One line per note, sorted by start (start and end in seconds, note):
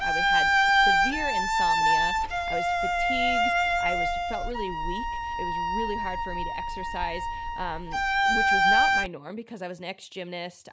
0.00 1.11 G5
1.11 2.24 A5
2.30 4.53 F5
4.53 7.91 A#5
7.91 9.05 G5